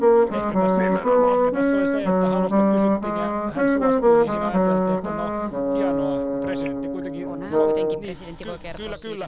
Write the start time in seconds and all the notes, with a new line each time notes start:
0.00 A#3
0.30 G#3
0.53 F#3
1.02 B3
1.51 C#4
2.05 F#3
2.49 G3
3.01 G#3
3.55 C#4
3.80 C4
4.01 A#3
4.26 G#3
4.52 F#3
5.02 G#3
5.50 C#3
7.50 D#3